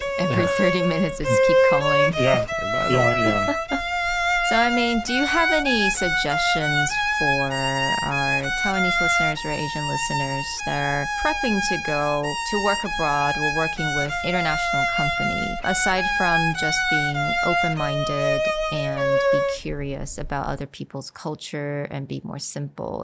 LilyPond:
\new Staff \with { instrumentName = "violin" } { \time 4/4 \tempo 4 = 98 cis''2 c''4 cis''8 dis''8 | e''2 f''2~ | f''16 fis''4 gis''8 fis''8 f''8 fis''8 gis''8.~ | gis''16 ais''4 gis''8 fis''8 f''4 ais''8.~ |
ais''4~ ais''16 gis''2~ gis''8. | ais''4 gis''4. fis''8 f''4~ | f''4. fis''8 gis''4 fis''4 | f''4 dis''2 cis''4 | }